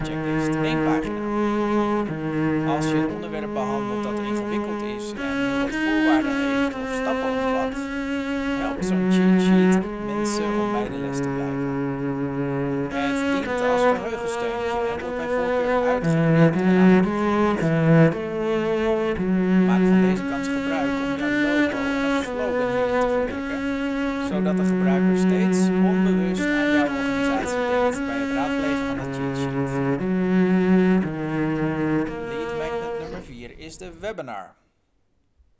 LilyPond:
\new Staff \with { instrumentName = "cello" } { \time 4/4 \tempo 4 = 58 dis4 gis4 dis4 gis4~ | gis4 cis'8 dis'8 cis'8 c'4 cis'8~ | cis'8 fis4 gis4 cis4.~ | cis8 cis'8 b8 ais4 b4 e8 |
fis8 gis8 e8 a4 fis4 cis'8~ | cis'8 d'8 cis'8 b4 cis'4 fis8~ | fis4. d'8 cis'8 b8 cis'4 | cis4 fis4 dis4 ais4 | }